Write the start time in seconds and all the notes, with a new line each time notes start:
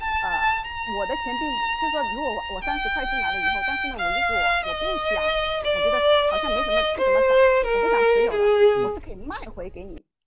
0.00 A5
0.63 A#5
2.61 G5
3.98 F5
4.63 D#5
5.64 D5
6.30 D#5
6.97 C5
7.63 A#4
8.31 G#4